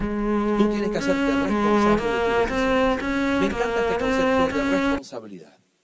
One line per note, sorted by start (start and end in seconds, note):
0.00 0.99 G#3
0.99 1.49 C#4
1.49 1.98 G#3
1.98 2.48 A#3
2.48 2.98 C4
3.00 3.50 C#4
3.50 4.00 A#3
4.00 4.50 C4
4.50 4.98 C#4